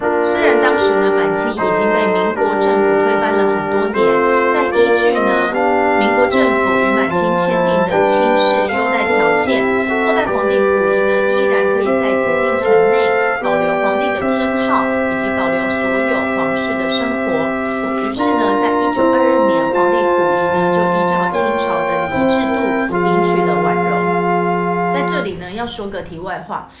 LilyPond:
<<
  \new Staff \with { instrumentName = "trumpet" } { \time 4/4 \tempo 4 = 76 ais'2 c''4 ais'4~ | ais'4 c''4 d''8 dis''8 f''4 | e''4 a''4 g''4 f''4 | e''4 d''2 e''4 |
f''4 g''4 e''2~ | e''2. ais''4~ | ais''4 a''2 g''4~ | g''4 f''2. | }
  \new Staff \with { instrumentName = "horn" } { \time 4/4 f'4 g'4 a'4 g'4~ | g'4 f'2 g'4~ | g'4 c''4 b'4 a'4 | g'8 a'8 b'2 c''4~ |
c''4 d''4 c''2~ | c''2. ais'4 | c''2. cis''4 | c''8 ais'8 gis'2. | }
  \new Staff \with { instrumentName = "trombone" } { \time 4/4 d'2 dis'4 d'4~ | d'4 c'4 ais8 c'8 d'4 | c'4 f'8 e'8 d'4 c'8 d'8 | e'8 fis'8 g'2. |
a'4 g'2.~ | g'2. f'4 | c'4 f'2. | e'4 f'2. | }
  \new Staff \with { instrumentName = "tuba" } { \time 4/4 ais8 a8 g4 fis4 g4~ | g4 a4 ais4 b4 | c'4 f4 g4 a8 b8 | c'4 g2 c'8 b8 |
a4 b4 c'2~ | c'2. d'4 | e'4 f'4 f4 ais4 | c'4 f2. | }
>>